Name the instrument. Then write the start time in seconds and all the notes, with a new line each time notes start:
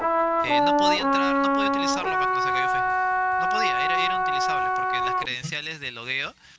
trombone
0.00 E4
0.48 D4
1.00 C#4
2.04 F#4